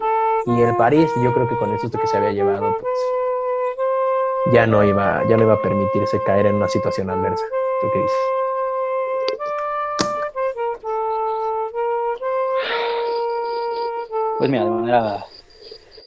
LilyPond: \new Staff \with { instrumentName = "saxophone" } { \time 4/4 \tempo 4 = 128 a'4 f'4 ais'2 | a'4 g'8 a'8 b'2 | c''2 d''4 c''4~ | c''2. a'4 |
c''1 | d''2 c''8 ais'8 a'4~ | a'4 ais'4 c''4 ais'4~ | ais'2 a'4 f'4 | }